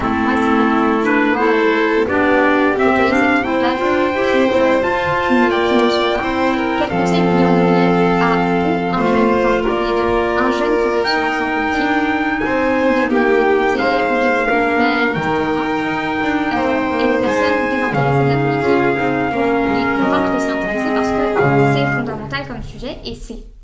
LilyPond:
<<
  \new Staff \with { instrumentName = "trumpet" } { \time 4/4 \tempo 4 = 87 a'4. b'8 c''4 d''4 | e''8 f''8 g''2 a''4 | g''2 f''2~ | f''2 d''2 |
g''2 gis''4 g''4 | f''2 g''2~ | g''4 gis''4 f''2~ | f''4 dis''2 f''4 | }
  \new Staff \with { instrumentName = "violin" } { \time 4/4 e'2 a'4 g'4~ | g'4 c''2. | d''4 c''8 ais'8 a'2~ | a'4 c''4 ais'2~ |
ais'2 c''4 g'4 | c''4 ais'2. | c''2 gis'2 | ais'2 gis'2 | }
  \new Staff \with { instrumentName = "clarinet" } { \time 4/4 c'4. d'8 e'4 d'4 | c'8 d'8 e'8 f'8 g'8 e'8 f'4~ | f'4 e'4 c'2~ | c'4 f'2. |
dis'1~ | dis'4 d'4 dis'2~ | dis'2 cis'8 dis'8 f'8 dis'8 | cis'2 c'4 gis4 | }
  \new Staff \with { instrumentName = "double bass" } { \time 4/4 a2. b4 | c'4. d'8 e'8 c'8 f'4 | ais4 c'4 f2~ | f4 a4 ais2 |
dis'4 d'4 c'4 ais4 | gis4 ais4 dis4 dis'8 d'8 | c'8 ais8 gis4 cis4 cis'8 c'8 | ais8 gis8 fis4 gis4 cis4 | }
>>